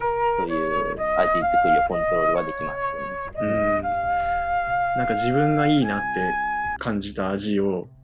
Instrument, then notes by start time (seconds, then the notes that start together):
flute
0.00 A#4
0.48 C#5
0.96 D#5
1.41 F5
1.90 D#5
2.35 C#5
3.34 D#5
3.82 F5
5.81 G#5